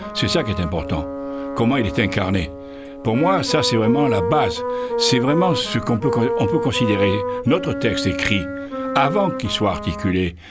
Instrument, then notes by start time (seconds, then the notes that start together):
bassoon
0.00 G#3
0.74 C#3
3.11 C#4
3.45 B3
3.82 A#3
4.54 B3
4.88 A#3
5.26 B3
5.63 G#3
6.00 A#3
6.70 B3
7.44 C#4
8.69 C4
9.43 G#3